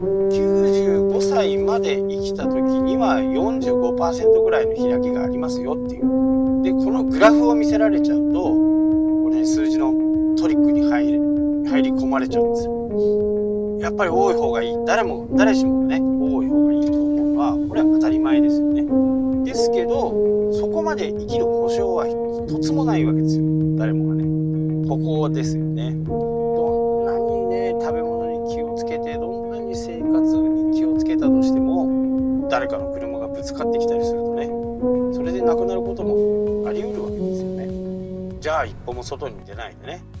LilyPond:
\new Staff \with { instrumentName = "tuba" } { \time 4/4 \tempo 4 = 50 g2 c'4 b8 a8 | b4 c'4 d'4 dis'4~ | dis'8. d'4 c'8 ais8 gis4 ais16~ | ais8. c'4 d'4 dis'8 d'8 c'16~ |
c'16 ais8 gis4 ais4 dis4~ dis16~ | dis4.~ dis16 ais2~ ais16~ | ais4 dis'4 c'4 cis'4 | ais4 b8 ais8 gis4 fis4 | }